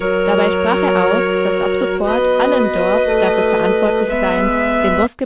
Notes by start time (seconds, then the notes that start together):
0.00 F#3 F#4 A#4 C#5
2.03 B3 B4 D#5
3.05 A3
4.06 G#3 B3 E5